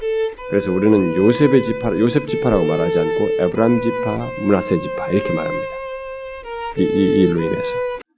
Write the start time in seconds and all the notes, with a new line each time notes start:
0.00 A4
0.37 B4
2.26 A4
3.55 B4
4.19 C5
6.43 A#4
6.75 A4
7.36 B4